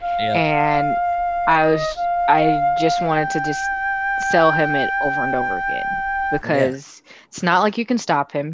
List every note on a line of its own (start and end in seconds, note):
0.00 1.54 F5
1.54 1.93 D#5
1.95 3.08 F5
3.08 6.39 G5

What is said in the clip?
Yeah, and I was I just wanted to just sell him it over and over again because it's not like you can stop him.